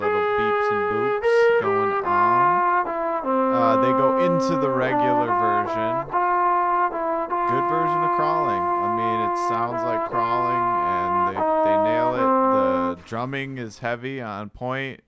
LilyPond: \new Staff \with { instrumentName = "trombone" } { \time 4/4 \tempo 4 = 148 gis'2. ais'4 | g'4 f'2 e'4 | c'1 | d'4 f'4 e'4 f'4~ |
f'4 e'4 f'2~ | f'1 | e'4 f'2. | dis'2 c'2 | }